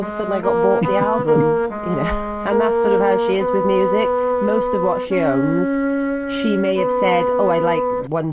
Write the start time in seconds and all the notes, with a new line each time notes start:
0.01 G#3
0.42 A#3
0.83 B3
1.26 A#3
1.69 G#3
2.49 A#3
3.38 B3
5.09 C#4
6.75 B3